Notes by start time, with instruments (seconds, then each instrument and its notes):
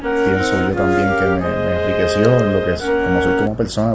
0.00 bassoon A#3, viola C#4, clarinet A#4 F#5
0.34 bassoon C4, viola D#4
0.72 bassoon C#4, viola F4, clarinet G#4 F5
1.04 viola G4, clarinet A#4
1.39 bassoon G#3, viola G#4, clarinet C5 D#5
2.78 viola C#4, clarinet A#4 F#5
2.85 bassoon A#3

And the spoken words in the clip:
pienso yo también que me, me enriqueció en lo que es, como soy como persona,